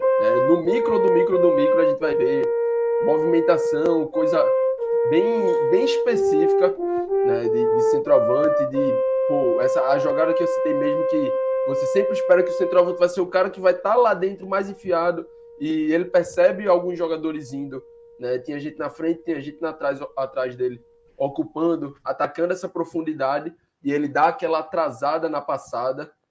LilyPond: \new Staff \with { instrumentName = "horn" } { \time 4/4 \tempo 4 = 91 c''4 ais'4 c''4 ais'4~ | ais'2~ ais'16 c''4 ais'8.~ | ais'4~ ais'16 g'4 f'8 g'8 a'8.~ | a'16 d''4 c''2~ c''8.~ |
c''1 | ais'1~ | ais'1~ | ais'1 | }